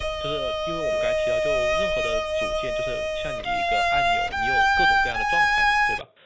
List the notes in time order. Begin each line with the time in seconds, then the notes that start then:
0.00 D#5
3.44 F5
4.31 G5
5.14 G#5